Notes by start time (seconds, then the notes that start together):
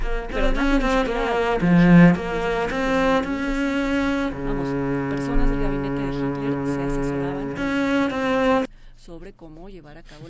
0.02 A#3
0.31 C4
0.55 C#4
0.81 C4
1.05 A#3
1.61 F3
2.15 A#3
2.70 C4
3.23 C#4
4.32 C#3
7.57 C#4
8.10 C4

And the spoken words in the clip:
pero además ni siquiera que dijeras a principios de siglo, sino muy recientes. Vamos, personas del gabinete de Hitler se asesoraban con estadounidenses sobre cómo llevar a cabo